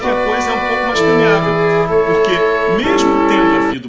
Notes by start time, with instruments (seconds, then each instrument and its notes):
0.00 tuba B3, trombone F#4, viola B4, oboe D5
0.93 tuba E3, trombone E4, viola A4
1.41 viola G#4
1.88 tuba A3, viola A4, oboe C#5
2.80 tuba G3, trombone C#4, viola E4, oboe A4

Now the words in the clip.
que a coisa é um pouco mais permeável. Porque, mesmo tendo havido